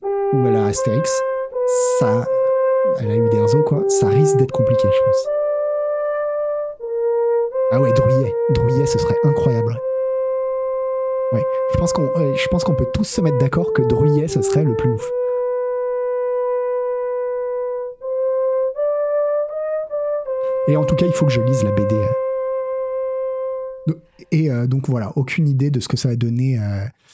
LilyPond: \new Staff \with { instrumentName = "horn" } { \time 4/4 \tempo 4 = 80 g'4 c''4 b'4 c''4 | ais'4 g'4 c''4 d''4~ | d''4 ais'4 c''4 ais'4~ | ais'4 c''2.~ |
c''4. b'8 a'4 g'8 a'8 | b'1 | c''4 d''4 dis''8 d''8 c''4~ | c''1 | }